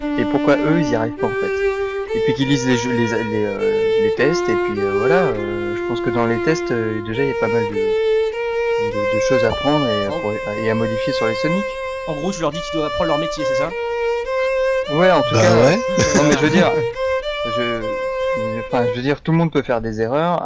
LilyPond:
\new Staff \with { instrumentName = "violin" } { \time 4/4 \tempo 4 = 101 d'2 g'4. a'8 | ais'2 a'4 f'4 | g'4 f'2. | ais'4 a'4 ais'4 c''4 |
d''4 c''2.~ | c''4 d''4. c''8 ais'4 | c''4 d''4 c''4. ais'8~ | ais'8 c''8 d''4 c''4. b'8 | }